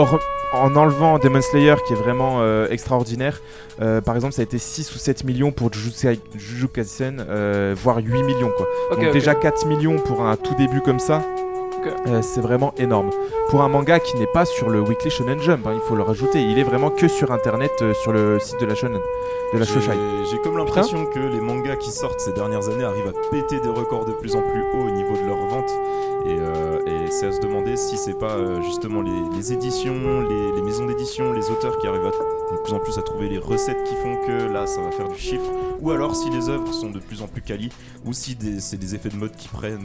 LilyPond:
\new Staff \with { instrumentName = "saxophone" } { \time 4/4 \tempo 4 = 52 cis''4 b'4 a'2~ | a'2. b'4 | a'8 g'8 fis'2 g'8 a'8 | b'4. a'8 g'4 c''4 |
b'4 gis'2 b'4 | a'4 g'2.~ | g'8 f'8 e'8 fis'8 gis'4 a'4~ | a'4 g'4. fis'8 e'4 | }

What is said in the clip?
en enlevant Demon Slayer qui est vraiment extraordinaire, par exemple ça a été 6 ou 7 millions pour Jujutsu Jujutsu Kaisen, voire 8 millions quoi. Donc déjà 4 millions pour un tout début comme ça, Euh, c'est vraiment énorme. Pour un manga qui n'est pas sur le Weekly Shonen Jump, hein, il faut le rajouter, il est vraiment que sur internet, euh, sur le site de la Shonen, de la Shoshai. J'ai comme l'impression que les mangas qui sortent ces dernières années arrivent à péter des records de plus en plus haut au niveau de leur vente. Et, euh, et c'est à se demander si c'est pas euh, justement les, les éditions, les, les maisons d'édition, les auteurs qui arrivent à, de plus en plus à trouver les recettes qui font que là ça va faire du chiffre. Ou alors si les œuvres sont de plus en plus quali, ou si des- c'est des effets de mode qui prennent.